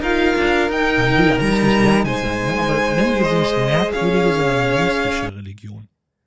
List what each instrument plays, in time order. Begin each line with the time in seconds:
0.00 cello D#4, viola F4, violin A#4 F5
0.36 cello D4
0.68 cello D#4, viola D#4, violin G5
1.38 cello G3, violin A#5
2.04 cello G#3, violin C5 G#5
3.23 viola G#4, violin D#5
3.92 cello C#4, violin C#5 F5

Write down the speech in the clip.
ja, man will ja eigentlich nicht wertend sein, ne? aber nennen wir sie nicht merkwürdige, sondern mystische Religion.